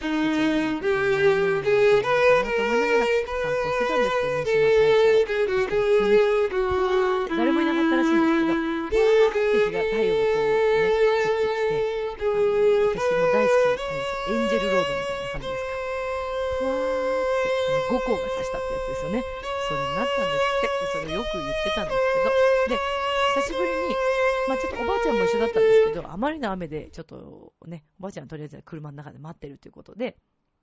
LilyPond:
\new Staff \with { instrumentName = "violin" } { \time 4/4 \tempo 4 = 74 dis'4 g'4 gis'8 b'8 ais'4 | b'4. a'4 gis'16 fis'16 gis'4 | fis'4 e'2 a'8 gis'8 | a'2. gis'4 |
b'4 cis''2 c''4~ | c''1 | cis''2 dis''4 c''4 | cis''4 c''4. ais'4 a'8 | }